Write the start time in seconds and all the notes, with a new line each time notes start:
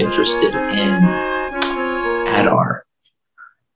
0.00 G#3 F4 C5 G#5
0.25 A#3 C#5
0.49 C4 D#4 G#4
0.75 C#4 F4
1.01 D#4 F#4 C5
1.50 C#4 F4 C#5
1.74 C4
2.03 A#3